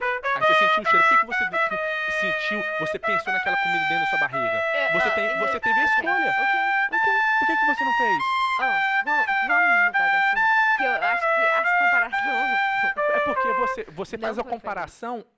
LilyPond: \new Staff \with { instrumentName = "trumpet" } { \time 4/4 \tempo 4 = 139 b'8 cis''8 dis''4 e''4 fis''8 e''8 | dis''2. e''8 fis''8 | g''2 e''2~ | e''4 a''4 g''2 |
a''2 ais''4 c'''4 | g''4 a''8 g''8 f''4 g''4 | a''4 g''8 f''8 e''4 f''4 | g''2 d''4 c''4 | }